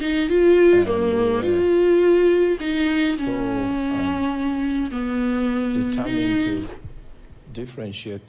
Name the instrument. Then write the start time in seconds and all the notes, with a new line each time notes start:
viola
0.00 D#4
0.29 F4
0.85 A#3
1.42 F4
2.59 D#4
3.17 C#4
4.91 B3
6.05 D#4